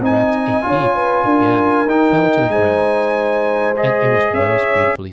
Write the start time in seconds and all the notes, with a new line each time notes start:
0.00 C4 D#4 D#5 G#5
0.61 C#4 F4 C#5
0.95 B4
1.24 D4 A#4
1.85 D#4 G5
2.48 G#3 C5 G#5
3.76 G#4 D#5
4.33 C#4 C#5 E5